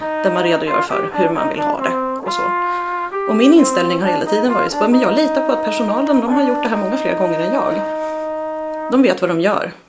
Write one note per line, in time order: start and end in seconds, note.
0.00 0.66 D#4
0.66 0.89 F4
0.89 1.12 G4
1.13 1.35 D4
1.35 1.56 D#4
1.56 1.78 D4
1.78 2.23 C4
2.26 3.11 F4
3.11 3.56 G4
3.57 4.02 C4
4.03 4.25 D4
4.25 4.48 D#4
4.48 4.71 F4
4.71 4.91 D4
4.91 6.25 D#4
6.29 6.72 D4
6.72 8.96 D#4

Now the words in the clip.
där man redogör för hur man vill ha det och så. Och min inställning har hela tiden varit så, men jag litar på att personalen, de har gjort det här många fler gånger än jag. De vet vad de gör